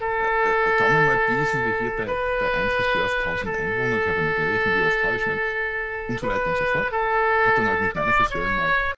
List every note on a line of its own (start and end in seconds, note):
0.00 2.07 A4
2.07 3.45 B4
3.45 6.21 A4
6.22 6.91 B4
6.91 7.94 A4
7.95 8.29 D5
8.30 8.95 C#5